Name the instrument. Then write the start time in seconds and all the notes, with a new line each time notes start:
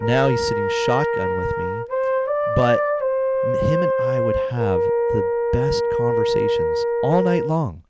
horn
0.00 A#4
1.89 C5
2.26 D5
3.00 C5
4.57 A#4